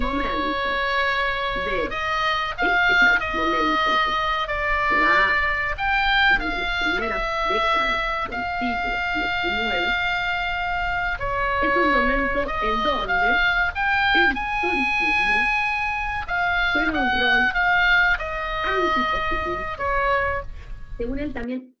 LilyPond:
\new Staff \with { instrumentName = "oboe" } { \time 4/4 \tempo 4 = 94 cis''2. dis''4 | f''4 dis''2 d''4~ | d''4 g''4 f''4 e''4~ | e''4 f''2.~ |
f''4. cis''2 dis''8~ | dis''8 f''4 g''4 gis''4.~ | gis''4. f''4 fis''4 f''8~ | f''8 dis''2~ dis''8 cis''4 | }